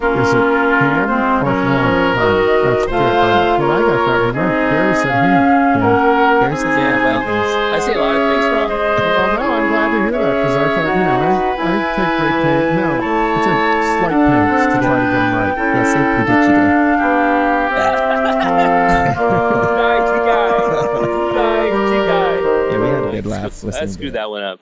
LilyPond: <<
  \new Staff \with { instrumentName = "flute" } { \time 4/4 \tempo 4 = 83 ais'4. c''8 cis''4 dis''4 | f''4 cis''4 dis''4 f''4 | fis''4 gis''4.~ gis''16 fis''16 e''4 | dis''4 cis''4 e''4 fis''4 |
gis''2 a''4. fis''8~ | fis''8 g''2 f''4.~ | f''8 e''4 f''4 d''4.~ | d''2. c''4 | }
  \new Staff \with { instrumentName = "oboe" } { \time 4/4 f'2 ais'2 | c''4 ais'4 gis'2 | ais'4 gis'4 c''4 cis''4 | c''4 gis'4 cis''4. b'8~ |
b'2 cis''4. a'8~ | a'8 b'4 a'2 g'8~ | g'4. a'4 f'4.~ | f'4 ais'2. | }
  \new Staff \with { instrumentName = "clarinet" } { \time 4/4 cis'4. c'8 cis'4 fis'4 | f'2 dis'4 cis'4~ | cis'4 dis'4 gis'2~ | gis'4 e'4 gis'4 fis'4 |
e'2.~ e'8 d'8~ | d'4. e'4 d'4.~ | d'8 c'2 ais4.~ | ais4 f'4 g'2 | }
  \new Staff \with { instrumentName = "bassoon" } { \time 4/4 ais4. gis8 fis8 f8 dis4 | a4 ais4 c'4 cis'4 | ais4 c'4 gis4 cis'4 | gis4 cis4 cis'4 dis'4 |
e'4 e4 a4. d'8 | c'8 b4 cis'4 d'4 b8~ | b8 c'4 f4 ais4.~ | ais4. a8 g8 f8 dis8 d8 | }
>>